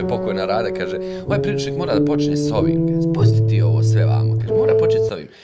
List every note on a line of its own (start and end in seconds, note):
0.00 1.26 F#3
1.27 1.91 C#3
1.91 2.55 D3
2.57 3.19 E3
3.19 4.46 A2
4.48 5.09 A3